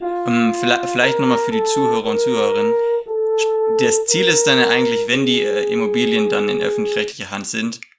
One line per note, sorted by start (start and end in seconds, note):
0.00 1.01 F4
1.01 1.51 A#4
1.51 2.02 A4
2.03 3.05 A#4
3.06 4.07 A4
4.07 5.09 A#4
5.12 7.12 G#4